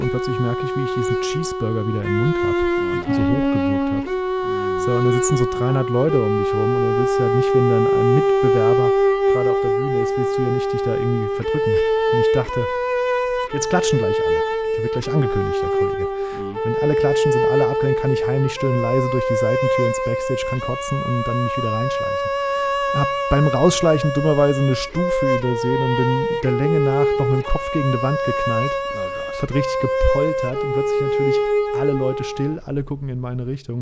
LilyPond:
\new Staff \with { instrumentName = "violin" } { \time 4/4 \tempo 4 = 59 fis'2 f'4 cis'4 | fis'2 g'2~ | g'2.~ g'16 a'8.~ | a'16 b'4 a'4. g'4~ g'16~ |
g'16 a'2 c''4.~ c''16~ | c''16 cis''2.~ cis''8.~ | cis''8 c''8 ais'4 gis'4 cis''4~ | cis''4 c''4 gis'2 | }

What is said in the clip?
und plötzlich merke ich, wie ich diesen Cheeseburger wieder im Mund habe. Oh ich ihn so hochgewirkt habe. Mhm. So, und da sitzen so 300 Leute um dich rum und dann willst du halt nicht, wenn dann ein Mitbewerber gerade auf der Bühne ist, willst du ja nicht dich da irgendwie verdrücken. Und ich dachte, jetzt klatschen gleich alle. Der wird gleich angekündigt, der Kollege. Mhm. Wenn alle klatschen, sind alle abgelenkt, kann ich heimlich still und leise durch die Seitentür ins Backstage, kann kotzen und dann mich wieder reinschleichen. Hab beim Rausschleichen dummerweise eine Stufe übersehen und bin der Länge nach noch mit dem Kopf gegen die Wand geknallt. Oh Es Gott. hat richtig gepoltert und plötzlich natürlich alle Leute still, alle gucken in meine Richtung.